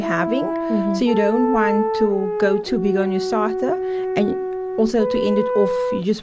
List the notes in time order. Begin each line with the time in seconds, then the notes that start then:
0.00 E4
1.05 A4
2.10 G#4
2.66 F#4
4.96 B4